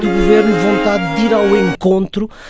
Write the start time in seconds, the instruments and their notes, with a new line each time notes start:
0.00 cello C#4, viola F4, violin G#4 F5
0.49 cello C4, viola D#4
0.89 cello A#3, viola C#4, violin A#4
1.35 violin F#5